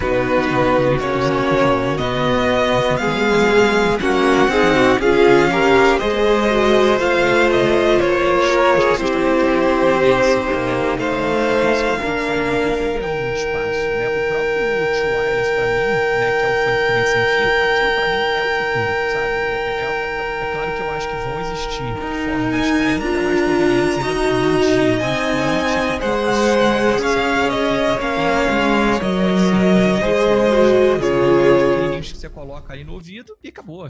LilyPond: <<
  \new Staff \with { instrumentName = "violin" } { \time 4/4 \tempo 4 = 60 b'4 cis''4 dis''4 f''4 | fis''4 f''4 dis''4 f''8 dis''8 | cis''4 c''2 f''4~ | f''4 g''2.~ |
g''1~ | g''2~ g''8 gis''8 ais''4~ | ais''4 gis''4 fis''4 f''8 dis''8 | f''4 dis''2 cis''4 | }
  \new Staff \with { instrumentName = "violin" } { \time 4/4 fis'2. gis'4 | fis'8 gis'16 fis'16 gis'8 ais'8 c''2~ | c''8 ais'16 gis'16 g'2 c''4 | ais'1~ |
ais'1~ | ais'1 | dis''2 c''4 cis''4~ | cis''2 c''4 gis'4 | }
  \new Staff \with { instrumentName = "viola" } { \time 4/4 dis'4 cis'4 b2 | cis'8 dis'8 f'8 g'8 gis'8 fis'8 f'4~ | f'4 e'4 dis'2 | d'4 dis'2.~ |
dis'1~ | dis'2. f'4 | fis'4 dis'4 gis'2 | cis'4 ais'4 gis'8 fis'8 f'4 | }
  \new Staff \with { instrumentName = "cello" } { \time 4/4 b4 ais4 b4 gis4 | ais8 c'8 cis'4 gis4 a4 | ais4 c'4. ais8 a4 | ais4 dis2.~ |
dis1~ | dis2 dis'4 d'4 | dis'4 c'4 gis4 cis'4 | ais8 gis8 fis4 gis4 cis4 | }
>>